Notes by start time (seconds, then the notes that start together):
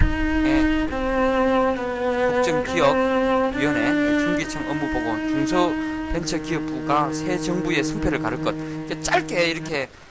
0.00 D#4
0.91 C4
1.76 B3
2.67 C4
3.53 D4
4.43 D#4
6.18 D#3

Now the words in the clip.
예. 국정 기억 위원회 예. 중기청 업무 보고 중소벤처기업부가 새 정부의 승패를 가를 것. 짧게 이렇게